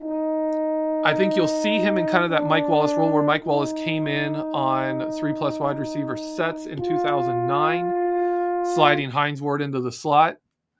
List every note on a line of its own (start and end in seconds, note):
0.00 2.26 D#4
2.28 3.40 D4
3.40 6.77 D#4
6.77 9.03 F4